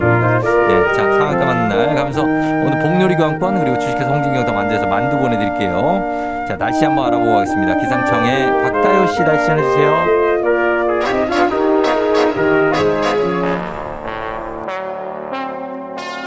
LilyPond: <<
  \new Staff \with { instrumentName = "flute" } { \time 4/4 \tempo 4 = 141 ais'8 c''8 d''4 dis''4 f''4~ | f''4 g''2. | f''1~ | f''2.~ f''8 g''8~ |
g''8 f''4 g''2~ g''8~ | g''8 f''2 dis''4.~ | dis''8 d''4. dis''8 f''8 ais'4~ | ais'4 dis''4 c''4 cis''4 | }
  \new Staff \with { instrumentName = "trumpet" } { \time 4/4 f'4 ais'2 a'4 | ais'1~ | ais'1~ | ais'1~ |
ais'2~ ais'8 d''4 g'8~ | g'8 c''4 ais'4 c''4.~ | c''8 ais'4 gis'8 g'8 f'8 dis'4~ | dis'4 ais'4 gis'2 | }
  \new Staff \with { instrumentName = "horn" } { \time 4/4 d'8 dis'8 f'4 g'4 c'8 f'8 | d'4 dis'2. | d'1~ | d'2.~ d'8 dis'8~ |
dis'8 f'4 dis'4 d'4 dis'8~ | dis'4. d'4 g'4 f'8~ | f'2 dis'8 f'8 g'4 | gis'4 g'4 dis'4 cis'4 | }
  \new Staff \with { instrumentName = "tuba" } { \time 4/4 ais,4 ais8 a8 g4 f4 | ais4 dis2. | ais1~ | ais2.~ ais8 dis'8~ |
dis'8 d'4 dis'8 d'8 c'8 b8 c'8 | ais8 gis4 ais2 a8~ | a8 ais4. c'8 d'8 dis'4~ | dis'4 dis4 gis4 f4 | }
>>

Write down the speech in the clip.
우리가 예 자 상한가 맞는 날 가면서 오늘 복요리 교환권 그리고 주식회사 홍진경 더 만두에서 만두 보내드릴게요 자 날씨 한번 알아보고 가겠습니다 기상청에 박다효 씨 날씨 전해주세요